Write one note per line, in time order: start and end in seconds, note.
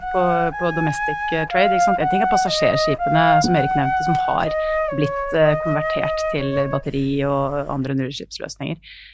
0.00 0.49 F#5
0.51 1.49 G#5
1.49 1.98 F5
1.98 2.46 F#5
2.46 2.95 D#5
2.98 3.43 F5
3.43 4.40 F#5
4.41 4.88 D#5
4.88 5.37 C#5
5.40 6.36 D#5
6.36 6.85 C#5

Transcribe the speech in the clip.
På, på domestic eh, trade. ikke sant? En ting er passasjerskipene som Erik nevnte, som har blitt uh, konvertert til batteri og andre nullskipsløsninger.